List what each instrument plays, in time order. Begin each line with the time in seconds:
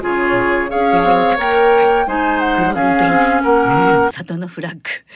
0.00 bassoon C#3, clarinet F4, oboe G#4, flute C#5
0.68 bassoon C#4, clarinet G#4, oboe C#5, flute F5
1.03 bassoon C4
1.37 bassoon A#3, clarinet A#4, flute G5
2.06 bassoon G#3, clarinet D#4, oboe C5, flute G#5
2.39 flute F#5
2.73 bassoon C#4, clarinet C#4, oboe G#4, flute F5
3.07 bassoon C4
3.42 bassoon A#3, oboe A#4, flute F#5